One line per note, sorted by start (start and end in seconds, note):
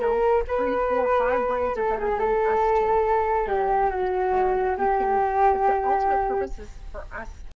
0.00 0.43 A#4
0.47 1.75 B4
1.75 1.97 A4
1.98 2.19 G#4
2.19 3.47 A4
3.47 3.90 G4
3.90 4.76 F#4
4.77 6.50 G4